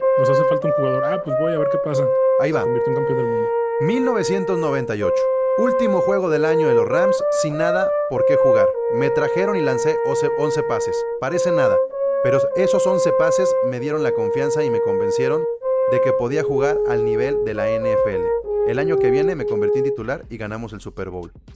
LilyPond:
\new Staff \with { instrumentName = "horn" } { \time 4/4 \tempo 4 = 96 c''4 d''4 dis''8 cis''8 c''4 | ais'1 | c''2 ais'4 c''8 d''8 | dis''8 d''8 c''4 ais'2~ |
ais'2 c''4 cis''4 | c''2 ais'2~ | ais'4 c''4 gis'2 | cis''8 c''8 ais'8 gis'8 g'4 gis'4 | }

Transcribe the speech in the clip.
nos hace falta un jugador. Ah, pues voy a ver qué pasa. Ahí va. Se convierte en campeón del mundo. 1998. Último juego del año de los Rams sin nada por qué jugar. Me trajeron y lancé 11 pases. Parece nada. Pero esos 11 pases me dieron la confianza y me convencieron de que podía jugar al nivel de la NFL. El año que viene me convertí en titular y ganamos el Super Bowl.